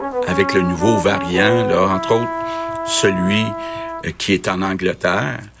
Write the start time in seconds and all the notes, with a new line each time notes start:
0.00 C#4
0.11 B3
0.27 C#4
0.78 D4
1.05 C#4
1.34 B3
1.87 E4